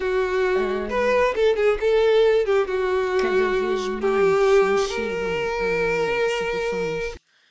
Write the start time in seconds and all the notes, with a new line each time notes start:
0.00 F#4
0.89 B4
1.35 A4
1.55 G#4
1.80 A4
2.45 G4
2.67 F#4
4.00 G4
4.89 A#4